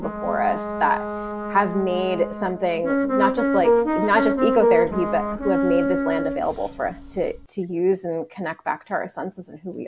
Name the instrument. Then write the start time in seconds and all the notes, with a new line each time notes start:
bassoon
0.00 G#3
2.82 C#4
3.08 C4
3.35 C#4
3.63 A#3
3.84 D#4
4.13 C#4
4.36 C4
4.59 A#3
4.90 G#3
5.38 C#4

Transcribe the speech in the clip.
before us that have made something not just like not just ecotherapy but who have made this land available for us to to use and connect back to our senses and who we